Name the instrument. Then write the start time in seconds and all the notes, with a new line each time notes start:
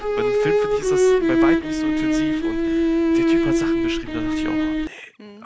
viola
0.00 G#4
0.82 F#4
1.21 E4
1.61 D#4
2.41 E4
4.07 D#4